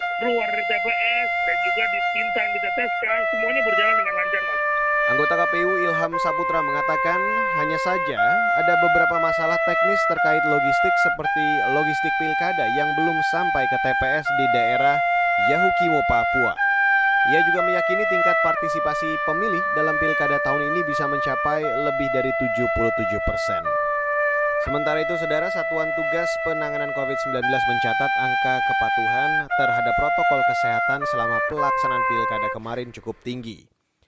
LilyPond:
\new Staff \with { instrumentName = "trumpet" } { \time 4/4 \tempo 4 = 59 f''2. e''4 | d''2 c''2 | f''4 e''4 f''4 g''4~ | g''2 f''2~ |
f''16 g''4 e''4 d''4.~ d''16~ | d''4~ d''16 e''2 d''8.~ | d''16 e''2~ e''8. g''4~ | g''4 f''4. d''8 c''4 | }